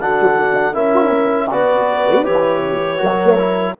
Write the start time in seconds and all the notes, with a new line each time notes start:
0.00 D3 D4 F#4 F#5
0.73 C#4 E4 A#4 E5
1.49 B3 F#4 B4 D5
2.24 E3 G4 C#5
2.97 F#3 F#4 A#4
3.38 E4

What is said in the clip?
就是讲的共同犯罪的违法行为的表现。